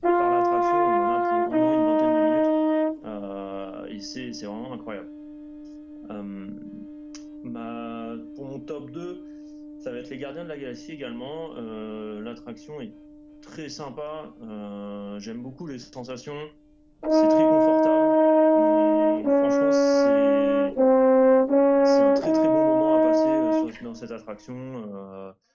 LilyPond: \new Staff \with { instrumentName = "horn" } { \time 4/4 \tempo 4 = 81 f'2 dis'2 | d'1~ | d'1~ | d'1~ |
d'1~ | d'2. dis'4~ | dis'2 cis'2 | c'4 cis'4 dis'2 | }